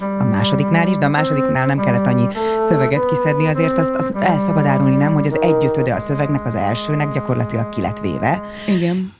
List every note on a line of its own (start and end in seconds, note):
0.00 1.15 G3
1.15 1.74 C4
1.76 2.34 G3
2.34 2.93 A3
2.93 3.52 B3
3.53 4.12 C4
4.13 5.29 G3
5.29 5.88 D#3
5.91 8.81 G#3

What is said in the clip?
a másodiknál is, de a másodiknál nem kellett annyi szöveget kiszedni, azért azt, azt el szabad árulni, nem, hogy az egyötöde a szövegnek az elsőnek gyakorlatilag ki lett véve. Igen.